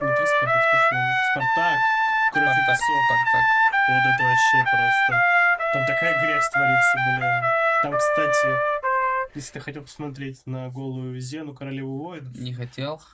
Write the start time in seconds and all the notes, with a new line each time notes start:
0.00 D5
0.46 E5
0.92 F#5
1.39 A5
2.33 G5
2.80 A#5
3.25 A5
3.71 G5
4.18 A5
4.65 G5
5.11 F5
5.58 E5
6.52 F5
6.96 G5
7.20 F5
7.41 E5
7.91 D5
8.82 C5